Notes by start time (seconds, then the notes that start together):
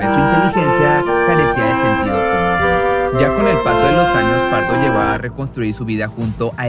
0.00 G3 E4 A#4 G5
0.51 F3 F4 A4 A5
1.05 A#3 D5 G5
1.54 C4 E4 C5
2.05 A4 D5 F5
2.58 B3 G4
3.11 C4 C5 E5
3.39 A#3
3.63 A3 F4 F5
3.89 F3
4.12 C4 G5
4.65 C3 E4
4.92 A#4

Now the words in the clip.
de su inteligencia, carecía de sentido común. Ya con el paso de los años, Pardo llegó a reconstruir su vida junto a